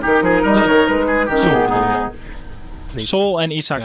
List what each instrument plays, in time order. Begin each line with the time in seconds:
0.00 bassoon D#3, clarinet D#4, oboe G4, flute A#4
0.21 bassoon F3, oboe G#4
0.42 bassoon G3, oboe A#4, flute D#5
0.66 bassoon D#3, flute C#5
0.87 bassoon G#3, flute B4
1.07 oboe G#4
1.26 bassoon D#3, clarinet C#4, oboe G4, flute A#4
1.48 clarinet B3, flute G#4
1.69 bassoon G#2, oboe D#4